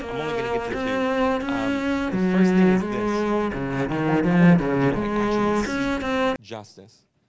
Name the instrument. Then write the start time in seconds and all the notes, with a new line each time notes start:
cello
0.00 A#3
0.73 C4
1.41 C#4
2.11 F#3
2.80 G#3
3.53 C#3
3.89 D#3
4.24 F3
4.59 C#3
4.93 G#3
5.66 C#4
6.01 C4